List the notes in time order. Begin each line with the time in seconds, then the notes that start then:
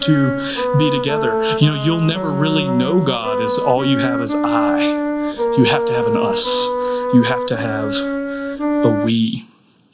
0.00 C#4
0.55 B3
1.06 A3
1.60 G#3
2.13 F#3
3.22 B3
3.75 C#4
4.27 D4
5.36 A#3
6.42 B3
7.52 C#4
8.58 D4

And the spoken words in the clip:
to be together. You know, you'll never really know God as all you have is I. You have to have an us. You have to have a we.